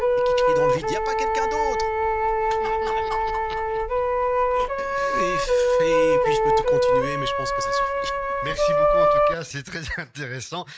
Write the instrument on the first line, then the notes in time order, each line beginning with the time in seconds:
flute
0.00 B4
0.81 A4
3.89 B4
4.68 C#5
5.47 B4
6.23 A4
6.63 B4
7.00 C#5
8.56 D5